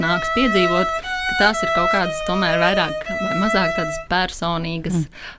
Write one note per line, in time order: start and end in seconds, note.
0.00 1.02 E5
1.03 1.53 F#5
1.53 2.02 E5
2.02 3.04 D#5
3.05 4.07 E5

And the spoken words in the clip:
nāks piedzīvot, ka tās ir kaut kādas tomēr vairāk vai mazāk tādas personīgas mm.